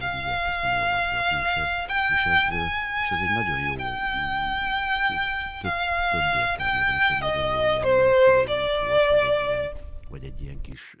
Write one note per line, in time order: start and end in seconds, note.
0.00 1.88 F5
1.88 2.51 G5
2.51 3.76 G#5
3.78 5.64 G5
5.64 6.57 F5
6.59 7.21 G5
7.21 7.83 D#5
7.83 8.45 C5
8.47 9.72 D5